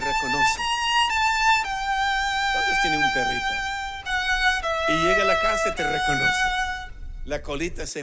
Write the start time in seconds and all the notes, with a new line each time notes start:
0.00 A5
0.57 A#5
1.09 A5
1.64 G5
4.05 F#5
4.62 E5
5.77 F#5